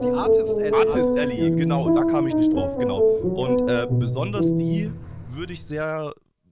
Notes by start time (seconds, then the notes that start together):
0.00 B3
0.24 A3
0.47 G#3
0.70 A3
0.93 B3
1.37 E3
1.85 E4
2.29 D#4
2.54 C#4
2.76 B3
2.96 A3
3.23 F#3
3.45 B3
3.89 B2
4.36 E3